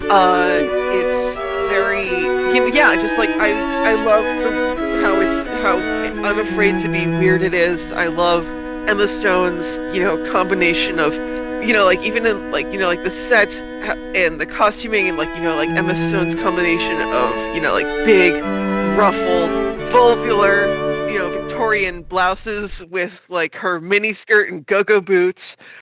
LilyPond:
<<
  \new Staff \with { instrumentName = "violin" } { \time 4/4 \tempo 4 = 88 d''2 e''4 fis''4 | gis''4 a''4 gis''8 fis''8 e''4 | fis''4 gis''2 fis''4~ | fis''1~ |
fis''1~ | fis''2 gis''2 | a''2 fis''4 e''4~ | e''4 d''2. | }
  \new Staff \with { instrumentName = "violin" } { \time 4/4 a'4 b'4 cis''4 b'4~ | b'4 cis''4 b'4 gis'4 | b'1~ | b'1~ |
b'1~ | b'1 | cis''2 a'4 b'4 | a'8 g'8 fis'2. | }
  \new Staff \with { instrumentName = "viola" } { \time 4/4 fis'2 g'4 fis'4 | e'2 dis'4 e'4 | dis'4 e'2 dis'4~ | dis'1~ |
dis'1~ | dis'2 e'2~ | e'2 d'2 | cis'4 a2. | }
  \new Staff \with { instrumentName = "cello" } { \time 4/4 d'4 b4 ais4 b4 | e'8 dis'8 cis'4 b4 cis'4 | b8 a8 gis8 fis8 e4 b4~ | b1~ |
b1~ | b2 e'4 e4 | a2 d'4 g4 | a4 d2. | }
>>